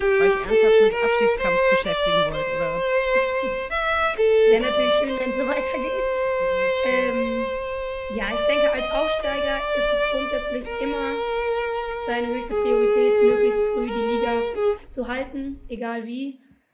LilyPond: \new Staff \with { instrumentName = "violin" } { \time 4/4 \tempo 4 = 130 g'4 a'4 ais'4 c''4 | d''4 c''2. | e''4 a'4 d''4 c''4~ | c''1~ |
c''2 d''4 dis''4 | d''2. ais'4~ | ais'2. gis'4~ | gis'2 ais'4. gis'8 | }